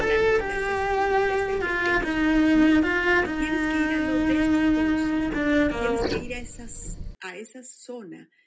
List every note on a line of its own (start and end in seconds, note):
0.00 0.40 A4
0.40 1.61 G4
1.61 2.02 F4
2.03 2.83 D#4
2.83 3.24 F4
3.26 5.31 D#4
5.34 5.70 D4
5.70 6.11 A#3